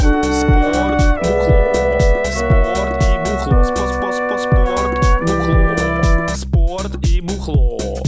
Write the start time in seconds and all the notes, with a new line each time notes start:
0.00 D4 F#4 A4 F#5
0.59 D5
1.16 G#3 B3 E5
2.32 A#3 F#4 C#5
3.47 B3 B4 D5
4.65 C#5
5.20 E3 G4 D5
5.80 E4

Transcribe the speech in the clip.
спорт, бухло, спорт и бухло, спо спо спо спорт, бухло, спорт и бухло,